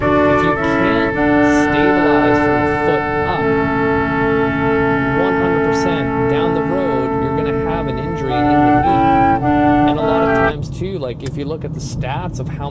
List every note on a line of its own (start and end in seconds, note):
0.00 0.56 D4
0.00 0.54 F#4
0.00 10.23 A4
0.00 0.56 D5
0.56 1.12 C#4
0.56 1.13 E4
0.56 1.12 E5
1.13 3.35 D4
1.13 1.65 D4
1.13 3.35 F#5
1.65 3.33 D3
3.35 8.26 A3
3.35 8.26 C#4
3.35 8.26 E5
8.26 8.82 D4
8.26 8.82 F#5
8.82 9.39 C#4
8.82 9.38 E4
8.82 9.38 G5
9.39 9.96 D4
9.39 9.95 F#5
9.96 10.51 A3
9.96 10.51 C#4
9.96 10.51 E5
10.25 10.51 G4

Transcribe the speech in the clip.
If you can't stabilize from the foot up 100% down the road, you're going to have an injury in the knee. And a lot of times, too, like if you look at the stats of how